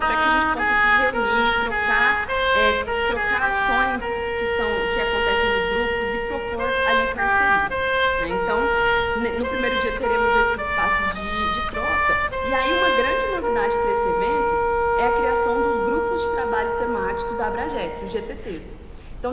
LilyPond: \new Staff \with { instrumentName = "oboe" } { \time 4/4 \tempo 4 = 105 dis'4 gis'4 ais'4 gis'4 | c''4 ais'8 gis'8 g'4 ais'4~ | ais'2.~ ais'8 c''8~ | c''8 g'4 c''4 ais'4.~ |
ais'8 c''4 ais'4 d''4 dis''8~ | dis''8 d''4 c''2 ais'8~ | ais'1~ | ais'1 | }